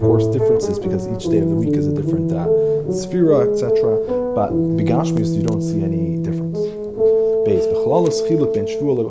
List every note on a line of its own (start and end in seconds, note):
0.00 0.38 A2
0.38 0.58 A3
0.61 0.82 G#3
0.82 1.23 F#3
1.24 1.63 E3
1.63 2.03 D3
2.03 2.42 E3
2.42 2.83 A3
2.87 3.26 F#3
3.26 3.66 G#3
3.66 4.06 A3
4.07 4.48 B3
4.50 6.52 E3
6.52 6.93 G#3
6.97 8.97 A3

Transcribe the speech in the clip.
course differences because each day of the week is a different uh, sphera, etc. But Begashmius, you don't see any difference. Beis, Bechlalas Chiluk ben Shvuah